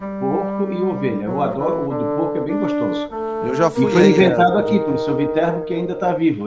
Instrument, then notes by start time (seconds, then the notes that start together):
bassoon
0.00 G3
1.25 F#3
1.57 E3
1.88 D3
2.47 D4
3.10 A3
3.73 A#3
4.32 D#3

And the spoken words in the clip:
porco e ovelha. Eu adoro, o do porco é bem gostoso. Eu já fui. E foi aí, inventado é... aqui pelo seu Viterbo, que ainda está vivo.